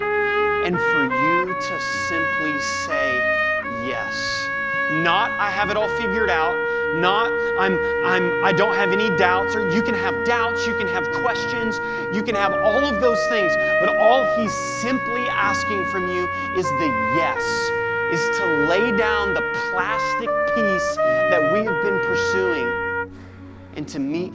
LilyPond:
\new Staff \with { instrumentName = "trumpet" } { \time 4/4 \tempo 4 = 83 gis'4 ais'8 c''8 cis''2 | dis''4 cis''2. | ais'1~ | ais'1~ |
ais'4 d''4 dis''2 | cis''2. c''4 | ais'2.~ ais'8 c''8 | d''4 dis''4 ais'2 | }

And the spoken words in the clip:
and for you to simply say yes not I have it all figured out, not I'm I'm I don't have any doubts or you can have doubts, you can have questions, you can have all of those things, but all he's simply asking from you is the yes. Is to lay down the plastic peace that we have been pursuing and to meet